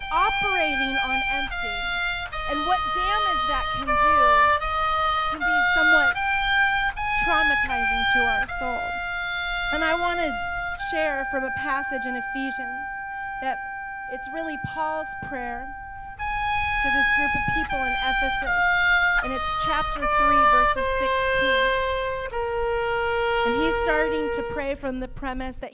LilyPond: \new Staff \with { instrumentName = "oboe" } { \time 4/4 \tempo 4 = 78 g''2 f''4 dis''4~ | dis''4 d''4 dis''4 f''4 | g''4 gis''4 g''4 f''4~ | f''2 g''2~ |
g''1~ | g''4 gis''2 g''4 | f''4 dis''4 d''4 c''4~ | c''4 ais'2. | }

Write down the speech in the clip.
operating on empty. And what damage that can do can be somewhat traumatizing to our soul. And I want to share from a passage in Ephesians that it's really Paul's prayer to this group of people in Ephesus. And it's chapter 3, verses 16. And he's starting to pray from the premise that